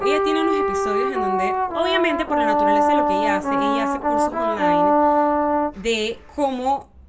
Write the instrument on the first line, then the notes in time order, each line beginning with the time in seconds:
trombone
0.00 G4
1.14 F#4
1.69 E4
2.29 D4
3.42 C#4
4.02 D4
4.32 E4
4.57 D4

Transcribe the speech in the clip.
Ella tiene unos episodios en donde, obviamente por la naturaleza de lo que ella hace, ella hace cursos online de cómo